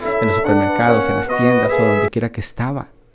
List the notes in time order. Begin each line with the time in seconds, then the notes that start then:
0.00 C#4 E4 A4 E5
0.41 D4 F#5
0.66 B4
0.82 A#3 C#4 C#5
1.26 B3 F#4 B4 D#5
1.68 A#3 G#4 E5
1.91 G#3